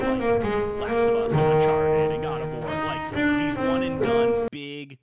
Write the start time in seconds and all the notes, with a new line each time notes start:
0.00 C4
0.19 A#3
0.42 G#3
0.87 A#3
1.32 D#3
2.68 D#4
3.15 D4
3.56 C4
4.04 A#3